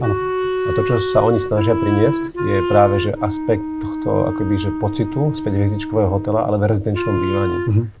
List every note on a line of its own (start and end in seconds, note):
0.00 1.52 F#4
1.52 2.29 E4
2.34 3.11 F4
3.11 6.93 D#4
6.93 7.70 F4